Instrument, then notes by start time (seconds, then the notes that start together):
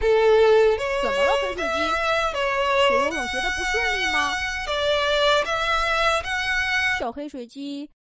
violin
0.01 A4
0.78 C#5
1.57 E5
2.34 C#5
3.11 F#5
4.66 D5
5.45 E5
6.23 F#5